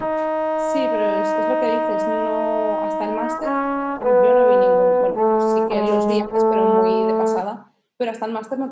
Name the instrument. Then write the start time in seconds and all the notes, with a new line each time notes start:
trombone
0.00 D#4
3.43 C#4
4.02 B3
5.14 A3
5.72 G#3
6.29 A3